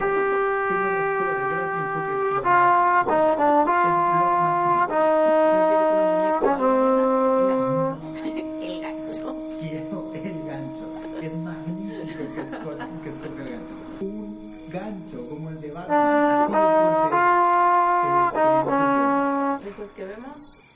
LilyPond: \new Staff \with { instrumentName = "trombone" } { \time 4/4 \tempo 4 = 98 g'1 | f'4 dis'8 d'8 f'2 | dis'2~ dis'8 cis'16 c'4~ c'16~ | c'4 dis'2.~ |
dis'1~ | dis'1~ | dis'2 d'4 dis'4 | f'2 dis'8 cis'4. | }